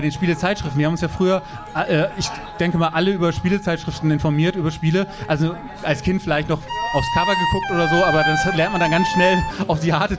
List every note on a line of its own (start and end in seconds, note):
0.00 6.67 G#5
6.68 7.62 A#5
7.62 8.58 G5
8.58 9.51 A5